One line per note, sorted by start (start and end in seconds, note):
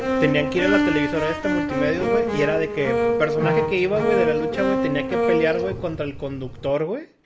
0.00 0.57 C4
0.58 1.14 D4
1.14 1.43 D#4
1.43 1.69 D4
1.69 1.97 C4
2.01 2.27 A#3
2.27 2.84 G#3
2.84 3.41 A#3
3.41 3.98 D#3
3.99 4.54 A#3
4.54 5.10 C4
5.10 5.67 A#3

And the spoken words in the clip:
tenían que ir a la televisora esta multimedios, güey, y era de que personaje que iba, güey, de la lucha, güey, tenía que pelear, güey, contra el conductor, güey,